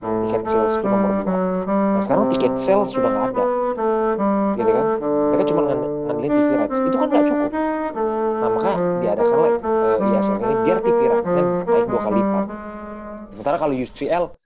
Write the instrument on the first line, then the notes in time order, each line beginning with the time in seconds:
bassoon
0.02 A2
0.44 A3
0.82 G3
1.25 F#3
1.66 G3
2.07 C3
2.92 C4
3.33 B3
3.76 A3
4.17 G3
4.57 A3
4.99 D3
6.27 D4
6.69 C4
7.08 D4
7.51 D#4
7.94 A3
8.73 F3
9.17 A#3
9.62 A3
9.98 G3
10.41 A3
10.82 A#3
11.23 F3
11.66 A#3
11.87 G#3
12.09 G3
12.46 G#3